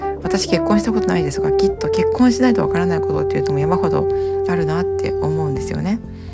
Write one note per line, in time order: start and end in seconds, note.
0.00 0.20 G4
0.24 0.46 F#4
0.47 0.87 E4
0.87 1.32 F#4
1.32 1.77 G4
1.77 2.22 A4
2.25 5.85 G4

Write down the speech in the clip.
私結婚したことないですがきっと結婚しないとわからないことっていうのも山ほどあるなって思うんですよね。